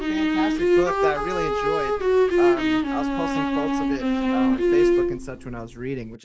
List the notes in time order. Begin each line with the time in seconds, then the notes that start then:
0.00 D#4
0.58 F4
0.85 G4
1.15 G#4
2.00 F#4
2.30 F4
2.57 D#4
2.83 C#4
3.99 C4
4.58 F4